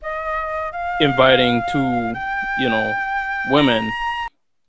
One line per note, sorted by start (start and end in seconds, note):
0.02 0.71 D#5
0.71 2.13 F5
2.13 3.56 G5
3.56 4.28 A#5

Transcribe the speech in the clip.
inviting to, you know, women.